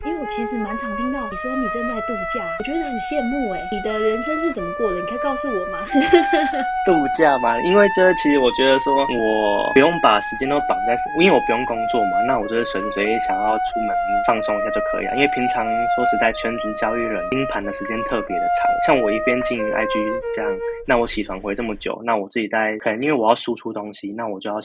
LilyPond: \new Staff \with { instrumentName = "flute" } { \time 4/4 \tempo 4 = 92 gis'4 cis''4 dis''4 e''4 | fis''2 e''4 d''4~ | d''4 g''4 fis''4 a''4~ | a''4 ais''4 gis''2 |
fis''4 gis''4 f''4 cis''4 | fis''4 f''4 dis''4 fis''4 | f''4 dis''2 cis''4 | f''4 dis''4 c''4 ais'4 | }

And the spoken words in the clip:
因为我其实蛮常听到你说你正在度假，我觉得很羡慕哎，你的人生是怎么过的？你可以告诉我吗？度假嘛，因为这其实我觉得说，我不用把时间都绑在，因为我不用工作嘛，那我就是随时随地想要出门放松一下就可以了。因为平常说实在，全职交易人盯盘的时间特别的长，像我一边经营 IG 这样，那我起床回这么久，那我自己在可能因为我要输出东西，那我就要。